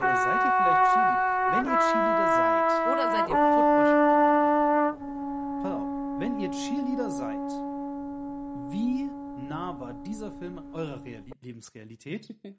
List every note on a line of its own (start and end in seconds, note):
0.01 1.65 F#4
1.66 3.30 E4
3.31 4.93 D4
4.93 11.30 C#4